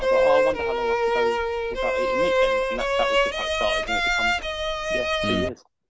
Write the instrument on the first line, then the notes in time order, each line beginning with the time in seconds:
violin
0.00 C5
0.53 A#4
1.74 C5
2.78 C#5
3.31 D#5
3.87 F5
4.42 D#5